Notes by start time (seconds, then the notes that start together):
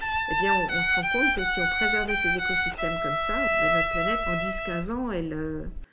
0.00 A5
0.68 F#5
1.02 G5
1.38 F#5
2.07 G5
2.38 F#5
2.77 E5